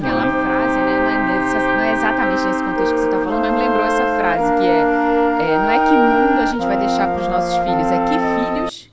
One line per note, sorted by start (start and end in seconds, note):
0.00 2.18 C3
0.00 4.36 D#4
0.00 3.27 G4
0.00 3.27 C5
2.18 2.73 C4
2.75 3.25 A#3
3.25 4.35 A3
3.25 4.38 C5
3.25 5.45 F5
4.36 5.45 A#3
4.36 5.47 D4
4.36 7.65 A#4
5.45 6.54 D#3
5.45 5.99 D#4
5.45 6.54 G5
5.99 6.53 D4
6.57 8.69 F3
6.57 7.11 C4
6.57 8.21 F5
7.11 7.64 A#3
7.64 8.69 C4
7.64 8.69 A4
8.21 8.69 D#5